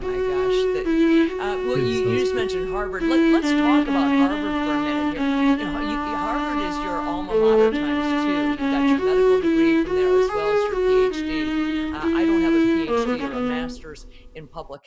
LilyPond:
\new Staff \with { instrumentName = "viola" } { \time 4/4 \tempo 4 = 140 fis'2 e'4 fis'4~ | fis'2. e'4 | d'4 cis'4 d'2 | cis'4 d'2.~ |
d'4 a4 d'2 | cis'4 fis'4 e'4 fis'4 | gis'4 fis'4 dis'2 | e'2 ais8 b16 cis'16 b4 | }